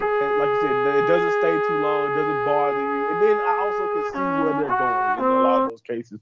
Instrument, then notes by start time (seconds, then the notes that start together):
trombone
0.00 G#4
4.13 C#4
4.69 F#4
5.18 C4